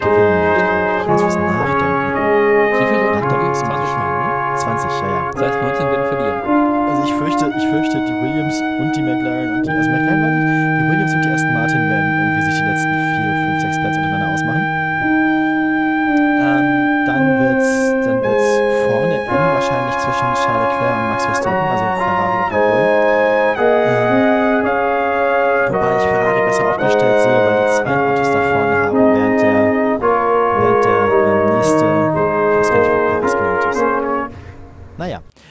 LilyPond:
<<
  \new Staff \with { instrumentName = "trumpet" } { \time 4/4 \tempo 4 = 56 c''4 cis''4 dis''4 cis''4~ | cis''4 f''2 fis''4~ | fis''4 g''2.~ | g''1~ |
g''4 gis''2. | ais''4 gis''4 fis''4 f''4 | dis''4 fis''4 f''4 dis''4 | cis''2 c''4 ais'8 c''16 cis''16 | }
  \new Staff \with { instrumentName = "horn" } { \time 4/4 gis'1~ | gis'4 cis''4 ais'2~ | ais'1~ | ais'1 |
c''2 cis''2~ | cis''4 c''4 dis''4 cis''4 | ais'4 c''4 gis'2 | ais'2 gis'2 | }
  \new Staff \with { instrumentName = "trombone" } { \time 4/4 dis'4 gis8 cis'4 c'8 f'4~ | f'4 gis'4 f'4 dis'4~ | dis'1~ | dis'1~ |
dis'2 f'2 | fis'8 f'8 dis'4 gis'2 | fis'8 f'8 dis'4 cis'4 dis'4 | f'4 dis'2 f'8 cis'8 | }
  \new Staff \with { instrumentName = "tuba" } { \time 4/4 gis8 fis8 f8 cis8 gis4 cis4~ | cis4 cis'4 d'4 dis'4~ | dis'4 dis2.~ | dis2 dis'4 d'4 |
c'4 gis4 cis'2 | fis4 gis4 ais8 c'8 cis'4 | fis4 gis4 cis4 c'4 | ais8 gis8 g8 dis8 gis8 ais8 cis'8 ais8 | }
>>